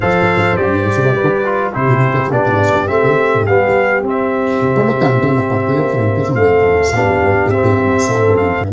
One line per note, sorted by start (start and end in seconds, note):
0.00 0.56 F3
0.00 0.58 A4
0.00 1.15 C5
0.00 0.56 F5
0.56 1.72 G3
0.56 1.44 G4
0.56 1.72 D5
1.15 1.72 B4
1.44 1.72 F4
1.72 2.29 C3
1.72 2.30 E4
1.72 6.34 G4
1.72 2.31 C5
2.29 2.87 B3
2.29 2.87 D4
2.29 2.87 D5
2.87 3.47 A3
2.87 3.45 C4
2.87 3.45 E5
3.45 4.02 G3
3.45 4.03 B3
3.45 4.03 F5
4.02 4.60 C4
4.02 6.92 C4
4.09 6.34 E5
4.61 5.18 C3
5.19 5.76 C4
5.76 6.34 A#3
6.34 6.93 A3
6.34 6.94 A4
6.34 7.50 F5
6.94 7.50 B3
6.94 7.52 D4
6.94 8.09 G4
7.50 8.07 C4
7.50 8.64 C4
7.50 8.36 E5
8.07 8.64 A3
8.07 8.64 A4
8.36 8.64 F5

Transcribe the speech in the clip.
respecto al tamaño de su barco, tienen que afrontar las olas de frente. Por lo tanto, en la parte de enfrente es donde entra más agua, golpetea más agua y entra